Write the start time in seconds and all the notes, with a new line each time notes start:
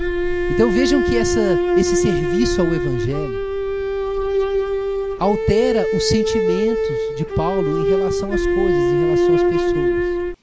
0.00 F4
3.11 G4
5.21 A4
7.29 G4
8.29 F4